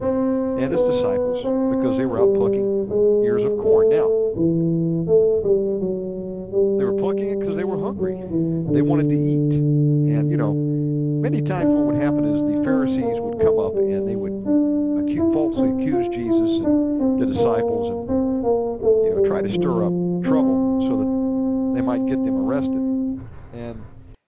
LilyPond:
\new Staff \with { instrumentName = "tuba" } { \time 4/4 \tempo 4 = 83 c'4 b4 c'4 g4 | gis4 a4 e4 a8 g8 | fis4 g2 fis8 e8 | d1 |
d'4. c'8 ais8 a8 g4 | d'4 e'8 c'8 f'8 e'8 d'8 c'8 | ais4 c'8 ais8 a8 g8 f4 | c'1 | }